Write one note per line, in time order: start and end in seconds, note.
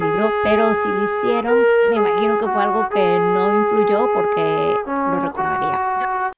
0.00 1.45 G#4
1.46 1.95 A#4
1.95 2.44 G#4
2.45 2.90 F#4
2.90 4.85 G#4
4.85 5.34 C#4
5.36 6.33 F#4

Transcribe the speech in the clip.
libro, pero si lo hicieron, me imagino que fue algo que no influyó porque lo recordaría.